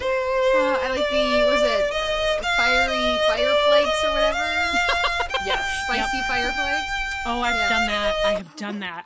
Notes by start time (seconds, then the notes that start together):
0.00 C5
0.96 D5
1.91 D#5
2.42 F5
2.87 D#5
3.37 D5
3.84 D#5
4.32 F5
5.29 G5
7.43 F5
7.88 D#5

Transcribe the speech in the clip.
Uh, I like the was it uh, fiery fire flakes or whatever. yes, spicy yep. fire flakes. Oh, I've yeah. done that. I have done that.